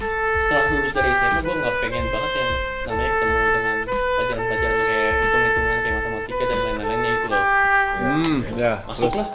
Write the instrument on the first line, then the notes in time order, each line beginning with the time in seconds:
oboe
0.00 A4
0.94 G4
1.43 B4
1.90 C5
2.89 A4
3.86 B4
4.36 A4
6.30 B4
6.82 A4
7.29 G4